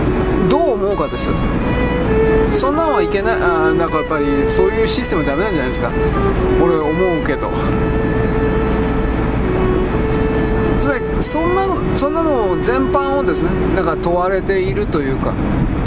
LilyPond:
\new Staff \with { instrumentName = "viola" } { \time 4/4 \tempo 4 = 132 fis'2 cis''4. b'8~ | b'8 a'4 gis'16 fis'16 gis'4 fis'4~ | fis'8 b'8 a'2 b'4~ | b'4 a'8 g'8 fis'4 b'4 |
a'1~ | a'8. fis'4 a'2~ a'16~ | a'8. b'4 fis'2~ fis'16~ | fis'1 | }